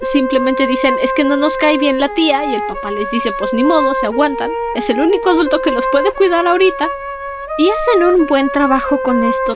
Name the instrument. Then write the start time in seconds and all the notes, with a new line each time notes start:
flute
0.00 C5
2.05 G#4
2.73 C#5
3.40 C5
4.11 A#4
4.74 G#4
5.09 A#4
5.44 C5
6.14 C#5
7.47 D#5
8.18 C#5
8.85 C5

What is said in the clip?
simplemente dicen es que no nos cae bien la tía y el papá les dice pues ni modo, se aguantan, es el único adulto que los puede cuidar ahorita. Y hacen un buen trabajo con esto